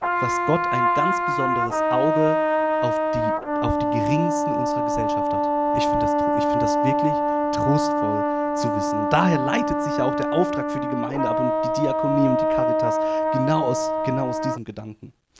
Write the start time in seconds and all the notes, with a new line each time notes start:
0.02 F4
1.70 D#4
3.41 D4
11.16 D#4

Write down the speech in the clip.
dass Gott ein ganz besonderes Auge auf die, auf die geringsten unserer Gesellschaft hat. Ich finde das, find das wirklich trostvoll zu wissen. Und daher leitet sich ja auch der Auftrag für die Gemeinde ab und die Diakonie und die Caritas genau aus, genau aus diesem Gedanken.